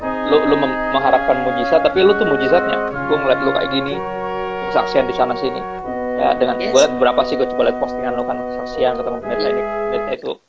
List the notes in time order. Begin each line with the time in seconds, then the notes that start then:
0.00 C4 D#4 G#4 D#5
0.98 C#4 F5
1.94 G#3 F#4 D#5
2.46 C4
2.90 C#3 C#4 F4 C#5
3.89 F#3 F#4 A#4
5.81 B3 B4 D#5
8.73 A#3
9.21 G#3 G#4 E5